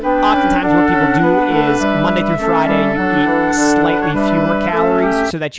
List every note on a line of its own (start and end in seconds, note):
0.00 0.30 B3
0.00 2.35 D4
0.00 0.60 B4
0.00 0.62 G5
0.30 0.59 C#4
0.60 0.89 D4
0.60 1.20 A4
0.60 1.79 F#5
0.91 1.20 C#4
1.20 1.47 B3
1.20 2.38 B4
1.47 1.77 A3
1.79 2.38 G3
1.79 2.95 E5
2.37 2.65 A3
2.37 2.96 C#4
2.37 3.85 A4
2.65 2.95 G3
2.95 3.24 F#3
2.95 4.72 D4
2.95 4.13 F#5
3.24 3.53 E3
3.54 4.12 D3
3.87 4.00 B4
4.00 4.14 C#5
4.12 4.71 G3
4.12 4.72 B4
4.12 5.31 E5
4.71 5.30 A3
4.71 5.31 C#4
4.71 5.02 A4
5.02 5.31 G4